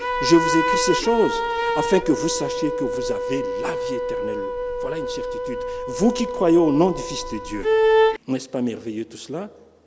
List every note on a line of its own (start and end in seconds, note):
0.00 1.02 B4
1.04 2.02 A#4
2.02 7.62 B4
7.63 8.14 A4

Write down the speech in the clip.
Je vous écris ces choses afin que vous sachiez que vous avez la vie éternelle. Voilà une certitude. Vous qui croyez au nom du Fils de Dieu. N'est-ce pas merveilleux tout cela?